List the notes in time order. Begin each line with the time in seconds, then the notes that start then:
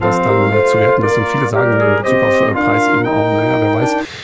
0.00 F3 C4 A4 F5
0.26 G3 A#4
0.50 A3 F4 C5
1.00 A#3 A#4 D5
1.51 G3 G4 A#4 D5
1.79 G#4
2.02 C4 G4 C5 D#5
2.53 D4 F4 A#4 F5
3.03 D#4 G5
3.79 D4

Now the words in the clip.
das dann äh, zu werten ist. Und viele sagen, sagen in Bezug auf äh, Preis eben auch, naja, wer weiß,